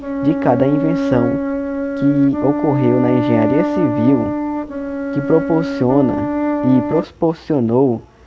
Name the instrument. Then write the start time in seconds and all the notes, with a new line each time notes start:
bassoon
0.00 C#4
2.31 D4
4.68 C#4
5.87 D4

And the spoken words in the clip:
de cada invenção que ocorreu na engenharia civil que proporciona e proporcionou